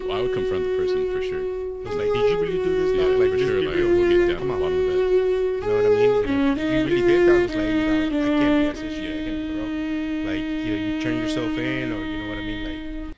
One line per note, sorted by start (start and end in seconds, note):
0.00 1.86 F#4
1.86 2.47 G#4
2.47 3.72 F#4
3.72 4.35 F4
4.39 5.61 F#4
5.61 6.24 G#4
6.25 6.56 C#4
6.56 6.87 D#4
6.88 7.48 F4
7.48 8.10 D#4
8.10 8.73 D4
8.75 13.12 D#4